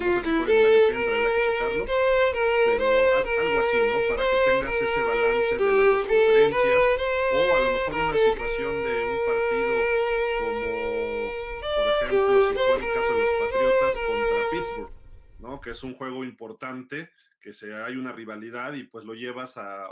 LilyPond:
\new Staff \with { instrumentName = "violin" } { \time 4/4 \tempo 4 = 129 f'8 e'8 a'4 ais'2 | c''4 ais'4 c''4 ais'4~ | ais'4 c''4 ais'2 | g'4 a'4 b'4 c''4~ |
c''4 ais'8 a'8 ais'2~ | ais'1~ | ais'4 d''4 g'4 c''8 ais'8~ | ais'4 c''4 ais'2 | }